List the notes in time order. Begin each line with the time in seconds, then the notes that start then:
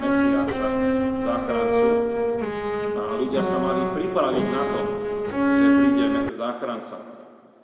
0.00 C#4
0.51 C4
1.47 A#3
2.41 G#3
3.37 F#3
4.37 G#3
5.31 C#4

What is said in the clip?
Mesiáša, záchrancu. A ľudia sa mali pripraviť na to, že príde záchranca.